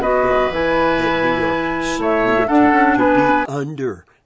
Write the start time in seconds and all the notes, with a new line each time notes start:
0.00 B3 F#4 B4 D#5
0.50 E3 E4 G#5
1.97 A3 C#5 E5
2.47 D4 A4 F#5
2.72 C#4
2.97 B3 B4 G#5